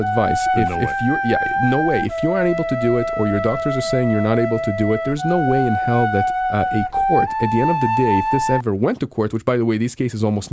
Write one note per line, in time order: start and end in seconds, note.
0.00 0.69 F#5
0.70 2.08 G5
2.08 5.16 E5
5.16 6.88 F#5
6.92 7.25 G5
7.25 8.61 A5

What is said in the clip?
advice, Then if, no if you're yeah, no way. If you're unable to do it, or your doctors are saying you're not able to do it, there's no way in hell that uh, a court, at the end of the day, if this ever went to court, which by the way these cases almost